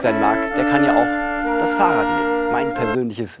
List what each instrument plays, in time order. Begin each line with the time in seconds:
0.00 bassoon C#4, clarinet E4, oboe A4, flute E5
0.48 clarinet D4, bassoon D4, flute F5
1.43 bassoon A#3, oboe A#4
2.74 bassoon A3, oboe C5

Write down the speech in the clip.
sein mag, der kann ja auch das Fahrrad nehmen. Mein persönliches